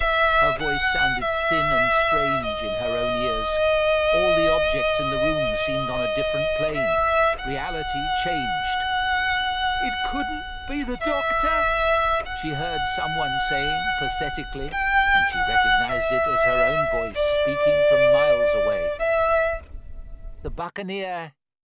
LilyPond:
\new Staff \with { instrumentName = "violin" } { \time 4/4 \tempo 4 = 98 e''4 fis''4 e''2 | dis''1~ | dis''2. e''4 | fis''1~ |
fis''2 e''2 | fis''1 | g''4 fis''4 e''2 | d''2. e''4 | }